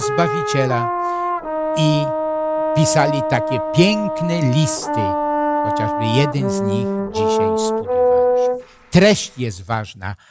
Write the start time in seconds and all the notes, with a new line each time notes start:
0.00 G#4
0.69 F4
1.43 D#4
4.85 D4
6.35 G3
7.10 A3
7.84 B3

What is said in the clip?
Zbawiciela i pisali takie piękne listy, chociażby jeden z nich dzisiaj studiowaliśmy. Treść jest ważna,